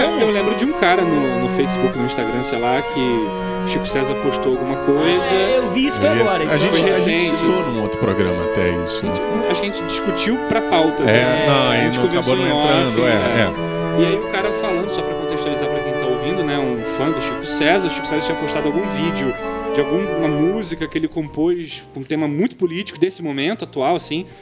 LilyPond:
<<
  \new Staff \with { instrumentName = "violin" } { \time 4/4 \tempo 4 = 93 dis''4 cis''4. dis''8 f''4~ | f''4 dis''2 cis''4~ | cis''4 fis''4 d''4 e''4 | cis''2 d''4 e''4 |
fis''1 | e''4 d''4 cis''4 d''4~ | d''2 e''4 fis''4~ | fis''4 e''4. d''4. | }
  \new Staff \with { instrumentName = "viola" } { \time 4/4 b'4 ais'4. c''8 cis''4~ | cis''2 c''4 gis'4~ | gis'4 cis''4 b'8 a'8 b'4 | a'2 gis'4 a'4~ |
a'2. b'4~ | b'4 gis'4 a'2~ | a'1 | b'2 a'2 | }
  \new Staff \with { instrumentName = "saxophone" } { \time 4/4 gis'8 fis'8 f'4 fis'4 gis'4 | ais'2 gis'8 fis'8 f'4~ | f'4 fis'2 e'4~ | e'2 d'4 e'4 |
d'1 | e'2. fis'4~ | fis'2 e'4 d'4~ | d'2 cis'4 fis'4 | }
  \new Staff \with { instrumentName = "cello" } { \time 4/4 gis4 ais8 gis8 fis4 cis'4 | ais8 gis8 fis4 gis4 cis4 | b4 a4 gis8 a8 gis4 | a2 b4 cis'4 |
d'4 d4 d'8 cis'8 b8 a8 | gis4 e4 a4 d4~ | d2 cis'4 d'8 cis'8 | b8 a8 g4 a4 d4 | }
>>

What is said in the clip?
É, Eu lembro de um cara no, no Facebook, no Instagram, sei lá, que Chico César postou alguma coisa. Ah, é, eu vi isso, foi ia- agora. Isso a, foi gente, agora. a gente citou num outro programa até isso. Não gente- acho que a gente discutiu pra pauta. É, né? não, a gente não conversou acabou não em entrando. off, é, é. é. E aí o cara falando, só pra contextualizar pra quem tá ouvindo, né? Um fã do Chico César. O Chico César tinha postado algum vídeo de alguma música que ele compôs com um tema muito político desse momento atual, assim.